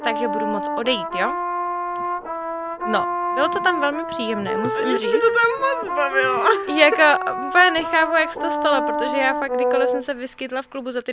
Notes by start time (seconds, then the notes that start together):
0.00 D4
0.85 E4
1.11 F4
2.25 E4
2.80 F4
3.91 E4
4.45 A4
5.02 A#4
5.58 E4
5.87 F4
6.11 G4
6.66 F#4
7.80 E4
8.37 D4
9.46 B3